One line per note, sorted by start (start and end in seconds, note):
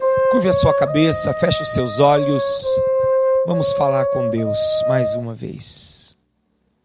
0.00 0.43 C5
0.43 0.87 C#5
0.87 2.15 D#5
2.15 2.59 C#5
2.62 3.49 C5
3.49 4.36 C#5
4.37 5.23 D#5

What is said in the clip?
Curve a sua cabeça, feche os seus olhos. Vamos falar com Deus mais uma vez.